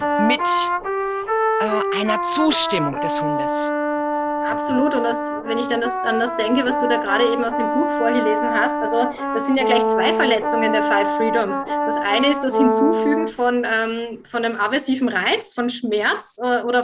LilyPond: \new Staff \with { instrumentName = "trombone" } { \time 4/4 \tempo 4 = 144 d'4 f'4 g'4 a'4 | g'4 f'4 e'4 d'4~ | d'1~ | d'4 cis'4 fis'4 e'4 |
d'4 cis'4 d'2~ | d'2 cis'4 a4~ | a4 d'2~ d'8 cis'8 | d'4 cis'4 a2 | }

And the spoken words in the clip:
mit äh, einer Zustimmung des Hundes. Absolut. Und das, wenn ich dann das, an das denke, was du da gerade eben aus dem Buch vorgelesen hast, also das sind ja gleich zwei Verletzungen der Five Freedoms. Das eine ist das Hinzufügen von, ähm, von einem aversiven Reiz, von Schmerz äh, oder